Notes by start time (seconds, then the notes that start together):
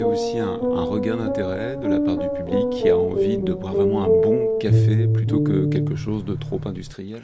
0.00 A#3
0.59 B3
1.24 C#4
1.84 D4
2.16 C#4
2.50 B3
2.80 A3
3.14 G3
3.40 F#3
3.72 G3
4.03 A3
4.68 A2
5.26 D3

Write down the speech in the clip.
a aussi un, un regain d'intérêt de la part du public qui a envie de boire vraiment un bon café plutôt que quelque chose de trop industriel